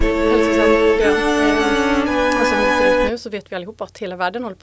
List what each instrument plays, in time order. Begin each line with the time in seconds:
0.00 cello A3, viola E4, violin A4 C#5
1.00 viola D4, cello D4, violin F#5
1.57 cello C#4
2.05 cello B3, violin B4 G#5